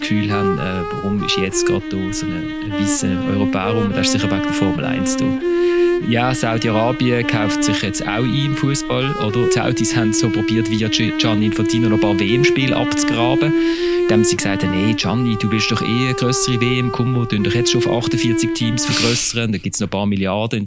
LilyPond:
\new Staff \with { instrumentName = "viola" } { \time 4/4 \tempo 4 = 100 dis'8 g'8 gis'4 g'8 f'8 dis'4~ | dis'8 d'8 c'4 ais8 c'8 d'4 | c'4 f'4 dis'2 | d'4 dis'2 gis'8 fis'8 |
e'2 dis'4 e'4~ | e'8 f'8 d'4 e'4 f'4 | d'4 g'2.~ | g'4 f'4 e'4 d'4 | }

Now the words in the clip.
Gefühl haben, äh, warum ist jetzt gerade da so ein weißer Europäer rum, das ist sicher wegen der Formel 1 da. Ja, Saudi-Arabien kauft sich jetzt auch ein im Fußball, oder? Die Saudis haben so probiert, via Gianni Infantino noch ein paar WM-Spiele abzugraben, indem sie gesagt haben, nee, Gianni, du willst doch eh eine grössere WM, komm, wir tun doch jetzt schon auf 48 Teams vergrössern, da gibt's noch ein paar Milliarden in